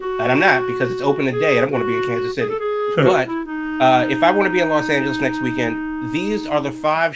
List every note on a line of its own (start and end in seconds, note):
0.00 1.28 F#4
1.29 1.69 G#4
1.69 2.34 F#4
2.38 2.49 G#4
2.49 2.59 A4
2.59 2.99 G#4
2.99 3.21 F#4
3.25 3.44 E4
3.44 6.87 D#4